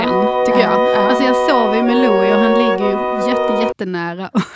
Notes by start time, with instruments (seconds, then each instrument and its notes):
0.00 bassoon B3, saxophone F#4 B4, clarinet D#5
1.84 bassoon A#3, clarinet C#5, saxophone C#5
2.77 bassoon B3, saxophone B4, clarinet D#5
3.28 saxophone A#4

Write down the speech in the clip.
en, tycker Ja, jag. ja. Alltså jag sover ju med Louie och han ligger ju jätte, jättenära.